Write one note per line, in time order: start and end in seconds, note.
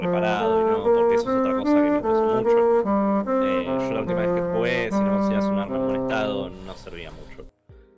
0.00 0.38 F3
0.38 0.78 A3
0.83 1.23 A#3
1.24 1.62 C4
1.62 2.02 D4
2.02 2.42 A3
2.43 2.83 A#3
2.83 3.24 G3
3.24 3.63 C4
3.63 4.04 C3
4.05 4.86 F3
4.90 5.66 G3
5.66 6.47 C3